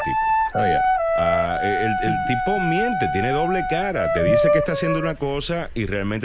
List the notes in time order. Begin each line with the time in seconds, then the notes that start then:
0.00 A5
0.52 F#5
0.97 E5
1.47 F#5
3.93 E5
4.17 D5
4.67 C#5